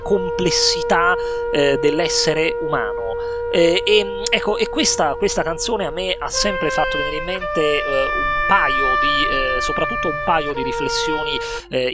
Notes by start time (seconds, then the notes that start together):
0.00 A#4
6.33 C5
7.40 D5
10.54 A#4